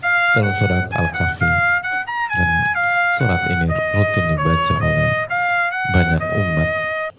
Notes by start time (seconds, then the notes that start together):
0.02 F5
0.42 F#5
0.90 G#5
1.13 F#5
1.40 F5
1.82 F#5
2.07 A#5
2.29 G#5
2.74 F5
3.19 F#5
3.68 D#5
4.37 C#5
4.80 D#5
5.29 F5
5.71 F#5
6.19 D#5